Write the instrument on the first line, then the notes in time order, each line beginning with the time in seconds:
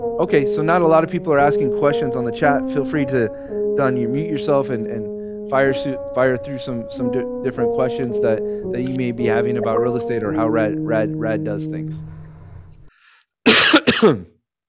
tuba
0.00 A#3
0.27 G#3
0.80 F#3
1.38 G#3
1.87 A#3
2.42 C4
2.95 C#4
3.48 G#3
5.66 C#4
7.00 B3
7.57 A#3
8.08 G#3
8.63 F#3
9.18 G#3
9.71 A#3
10.26 D#3